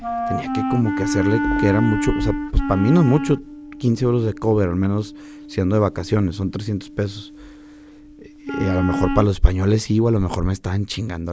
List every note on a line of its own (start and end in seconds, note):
0.00 0.42 A#3
0.42 0.81 C4
0.81 2.50 D4
2.54 3.38 C#4
3.38 8.45 D4
8.45 9.25 C#4